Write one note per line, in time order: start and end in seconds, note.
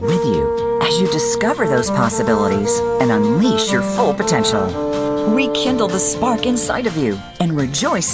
0.00 1.57 A#3
1.58 1.84 A3
1.85 2.10 G3
2.10 2.62 A3
2.62 3.40 A#3
3.42 3.66 A3
3.66 4.18 G3
4.19 4.71 A3
4.71 6.80 D3